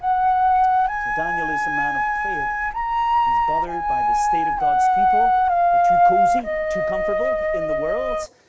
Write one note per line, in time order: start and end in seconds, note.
0.00 0.87 F#5
0.87 2.72 G#5
2.73 3.65 A#5
3.66 4.59 G#5
4.59 5.49 F#5
5.49 6.41 F5
6.43 8.26 D#5